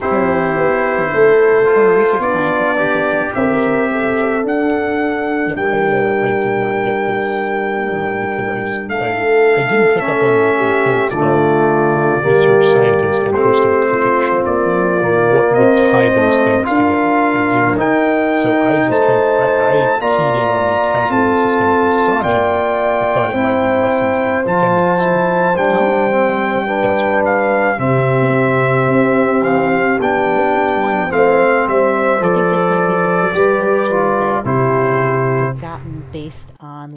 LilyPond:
<<
  \new Staff \with { instrumentName = "trumpet" } { \time 4/4 \tempo 4 = 54 c''2 d''4 e''4 | fis''4 g''2. | f''4 e''4 d''2 | c''4 d''4 dis''4 f''4 |
g''4 a''4 ais''4 a''4 | g''2 a''4 g''4~ | g''8 f''8 e''4. f''8 g''4 | f''8 e''8 d''2 c''4 | }
  \new Staff \with { instrumentName = "horn" } { \time 4/4 g'4 a'4 d'4 ais'8 a'8~ | a'4 ais'2. | a'4. g'8 f'4 g'4~ | g'8 f'4. c''4 ais'4~ |
ais'4 c''4 d''4 a'4 | d''4 c''2. | b'4 g'2. | c''2 b'4 g'4 | }
  \new Staff \with { instrumentName = "trombone" } { \time 4/4 e'4. f'4 g'4. | d'1~ | d'4 cis'4 a4 ais4 | c'4. ais4 a8 f'4 |
dis'2 f'2~ | f'4 e'4 f'8 e'8 d'8 c'8 | d'4 c'2 d'4 | c'4 a'4 g'8 f'8 e'4 | }
  \new Staff \with { instrumentName = "tuba" } { \time 4/4 c'8 b8 a4 b4 c'4 | d'4 g2. | a2 d4 g4 | a4 ais4 c'4 d'4 |
dis'4 a4 ais4 c'4 | ais4 c'4 f4 g4~ | g4 c4 c'4 b4 | a8 g8 f4 g4 c4 | }
>>